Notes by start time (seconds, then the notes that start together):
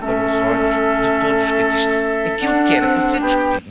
0.00 A3 C#4 A4 E5
2.39 D4 F#5
2.79 C4
3.20 B3 G4 G5